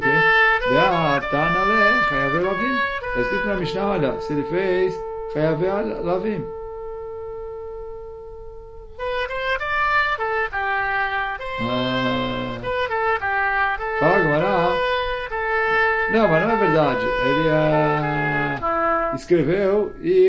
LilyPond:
\new Staff \with { instrumentName = "oboe" } { \time 4/4 \tempo 4 = 100 a'4 b'8 cis''8 d''2 | cis''4 b'4 a'2~ | a'1~ | a'2. b'8 c''8 |
d''4 a'8 g'4. c''4~ | c''4 b'8 a'8 g'4 a'4 | b'4. a'4. gis'8 a'8 | b'4. a'8 gis'4 e'4 | }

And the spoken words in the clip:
quê? De'a tanale chayavelavim. Está escrito na Mishnah, olha, se ele fez Chayav Lavim. Ah, fala Gamara. Não, mas não é verdade. Ele ah, escreveu e